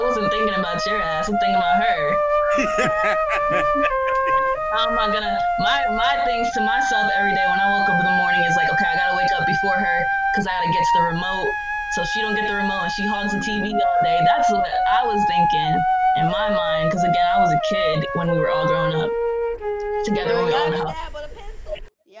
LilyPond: \new Staff \with { instrumentName = "flute" } { \time 4/4 \tempo 4 = 92 d''4 dis''4 f''4 d''4 | dis''4 d''4 c''4 dis''4 | f''2 g''2~ | g''1 |
ais''4 gis''2.~ | gis''4 f''4. fis''8 gis''4 | fis''4 dis''4 f''4 dis''8 cis''8 | c''4 ais'4 gis'4 ais'4 | }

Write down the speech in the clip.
wasn't thinking about your ass. I'm thinking about her. How am I gonna my my things to myself every day when I woke up in the morning is like, okay, I gotta wake up before her because I gotta get to the remote. So she don't get the remote and she hogs the TV all day. That's what I was thinking in my mind. Because again, I was a kid when we were all growing up together when Y'all we were all in ever the house. Stabbed